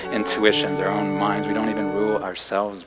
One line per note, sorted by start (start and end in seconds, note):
0.00 0.47 F#3
0.00 0.49 C#4
0.00 2.22 A4
0.00 2.22 F#5
0.47 1.40 D3
0.47 2.22 D4
1.42 2.22 D4